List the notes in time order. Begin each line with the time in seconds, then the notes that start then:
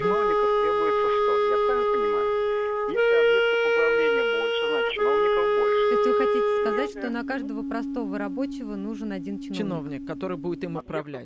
0.00 G#4
2.94 A#4
4.96 G#4
6.89 C#4